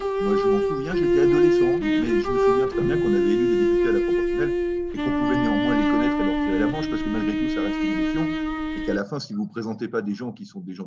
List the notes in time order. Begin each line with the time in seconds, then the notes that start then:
0.00 G4
0.92 F4
1.81 D#4
2.06 F4
2.24 G4
2.72 F4
4.95 D4
6.73 D#4